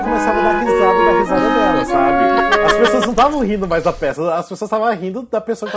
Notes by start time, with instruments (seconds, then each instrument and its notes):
0.00 bassoon G#3, clarinet D#4, oboe B4, flute G#5
0.30 clarinet F4
0.63 bassoon A#3, clarinet F#4, oboe C#5, flute A#5
0.95 clarinet F4
1.24 bassoon C4, clarinet D#4, oboe D#5, flute G#5
1.85 bassoon C#4, clarinet F4, oboe C#5, flute F5
2.15 clarinet F#4
2.46 bassoon G#3, clarinet G#4, flute D#5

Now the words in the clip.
começava a dar risada da risada dela, sabe? As pessoas não estavam rindo mais da peça, as pessoas estavam rindo da pessoa que